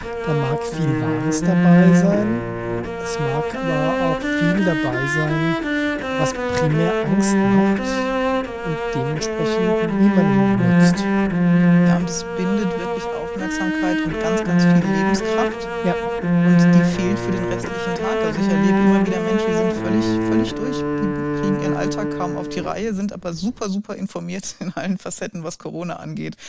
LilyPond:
\new Staff \with { instrumentName = "cello" } { \time 4/4 \tempo 4 = 85 ais4 dis4 f4 ais,4 | ais4 c'4 d'8 dis'8 f'8 e'8 | d'8 c'8 b8 a8 g4 c'4 | ais4 a4 g4 f8 g8 |
f4 ais2 dis'4 | a8 f8 g8 a8 ais4 f4 | ais,4 ais8 a8 g4 a4 | a,4 d2. | }